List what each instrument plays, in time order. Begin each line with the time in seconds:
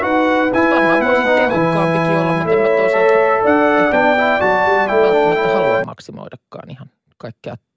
0.00 tuba D#4, trombone F#4, horn B4, trumpet F#5
0.53 tuba E4, trombone E4, trumpet G#5
1.00 tuba B3, trumpet F#5
1.25 trombone D#4
1.49 tuba E3, trombone E4, trumpet G#5
2.44 tuba A3, horn C#5, trumpet E5
2.92 trombone A4
3.41 tuba D4, horn D5, trumpet F#5
3.91 tuba B3, trombone D4, trumpet G5
4.17 trombone E4
4.40 tuba F#3, trombone F#4, trumpet A5
4.65 tuba G3
4.87 tuba A3, trombone E4, trumpet G5
5.12 trombone D4
5.35 trombone E4, horn C#5